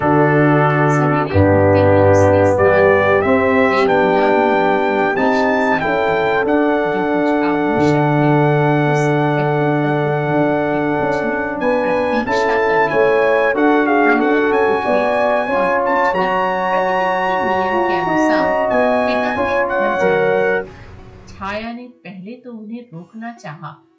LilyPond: <<
  \new Staff \with { instrumentName = "trumpet" } { \time 4/4 \tempo 4 = 93 a'2 g'2 | d''4 e''4 g''2 | a''4 g''4 fis''2~ | fis''1~ |
fis''2 gis''4 a''4 | gis''4 fis''8 f''8 fis''8 gis''4.~ | gis''8 a''8 ais''2.~ | ais''4 gis''4. fis''4. | }
  \new Staff \with { instrumentName = "horn" } { \time 4/4 fis'2 d'2 | g'1~ | g'4 a'2.~ | a'1~ |
a'2 b'4 a'4 | cis''4 a'8 gis'8 a'4 d''4 | cis''1 | dis''2 cis''2 | }
  \new Staff \with { instrumentName = "trombone" } { \time 4/4 d'2 b2~ | b4 c'4 d'2 | dis'4 e'4 d'2~ | d'1~ |
d'2. e'4~ | e'4 fis'2. | f'4 fis'2.~ | fis'2 f'4 ais'4 | }
  \new Staff \with { instrumentName = "tuba" } { \time 4/4 d2 g,2 | g4 c'4 b2 | c'4 cis'4 d'2 | d1 |
d'4 cis'4 b4 cis'4 | a4 d'4. cis'8 b4 | cis'4 fis2 fis'8 f'8 | dis'8 cis'8 b4 cis'4 fis4 | }
>>